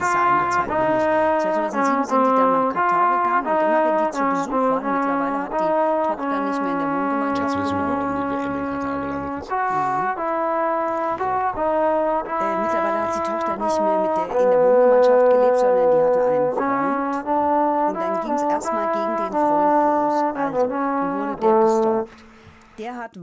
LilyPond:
\new Staff \with { instrumentName = "trombone" } { \time 4/4 \tempo 4 = 87 f'4 dis'4. cis'8 c'4 | f'4 dis'4 cis'8 c'8 cis'4 | dis'4 cis'2.~ | cis'4.~ cis'16 fis'4 e'4~ e'16~ |
e'16 fis'8 dis'4 e'2 dis'16~ | dis'8. b2.~ b16 | cis'4 d'4 e'8 d'8 e'4 | d'4. cis'16 b16 cis'4 a4 | }